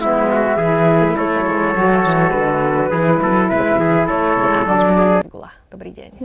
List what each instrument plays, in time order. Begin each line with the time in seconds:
0.00 cello G#3, saxophone B3, trumpet E4, flute E5
0.30 trumpet F#4
0.56 cello E3, saxophone E4, trumpet G#4
1.15 cello A3, trumpet A4, flute C#5
1.45 cello G#3
1.74 cello F#3, saxophone F#4
2.05 cello E3
2.30 cello D3, flute B4
2.90 cello E3, saxophone E4, trumpet G#4
3.21 cello F#3, trumpet A4
3.48 cello G#3, trumpet B4, flute E5
3.78 cello E3, trumpet G#4
4.06 cello A3, trumpet A4, flute C#5
4.38 cello G#3
4.65 cello F#3, saxophone D4, flute D5
4.96 trumpet G#4